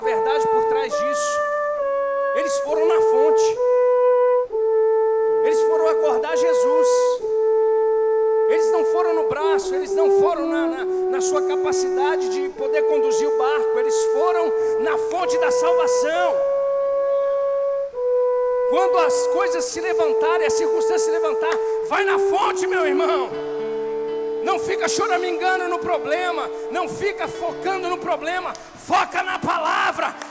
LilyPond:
\new Staff \with { instrumentName = "horn" } { \time 4/4 \tempo 4 = 67 a'4 d''4 cis''4 a'4 | b'4 a'2 b'4 | a'2~ a'8 g'16 fis'16 g'8 e'8 | fis'2 a'2~ |
a'4 b'4 cis''2 | b'2 a'2~ | a'8 g'8 fis'4 a'2~ | a'1 | }